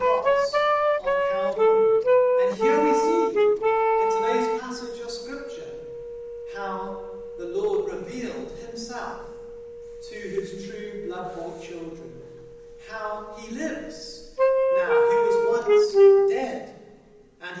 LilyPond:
\new Staff \with { instrumentName = "saxophone" } { \time 4/4 \tempo 4 = 117 b'8 cis''8 d''4 cis''4 a'4 | b'4 a'4. gis'8 a'4~ | a'4 ais'2.~ | ais'1~ |
ais'1~ | ais'1~ | ais'1 | c''4 ais'4. gis'8 g'4 | }